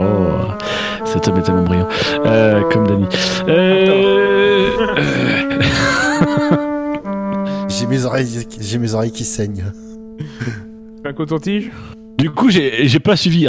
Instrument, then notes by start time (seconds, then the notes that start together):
bassoon
0.00 F#3
0.49 G#3
0.98 A3
2.02 D3
2.50 E3
3.00 F#3
4.00 B3
5.03 C#4
6.00 D4
7.03 G3
8.00 A3